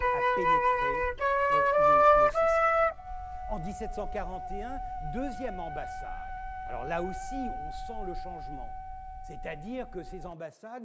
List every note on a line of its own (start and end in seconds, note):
0.00 1.14 B4
1.19 1.72 C#5
1.72 2.30 D5
2.33 2.90 E5
2.90 10.32 F#5